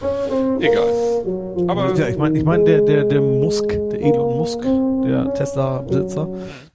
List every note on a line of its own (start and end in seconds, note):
0.01 0.29 C#4
0.29 0.60 C4
0.63 1.25 A#3
1.25 1.55 F#3
1.55 1.86 F3
1.86 2.16 F#3
2.16 2.47 D#3
2.50 4.02 G#3
4.02 4.63 A#3
4.63 5.24 C4
5.24 5.86 C#4
5.89 6.51 F#3